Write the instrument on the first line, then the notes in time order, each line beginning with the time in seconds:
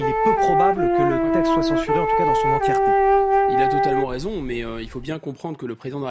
flute
0.00 A4
0.36 G4
0.76 F4
1.09 E4
1.86 A4
2.59 G4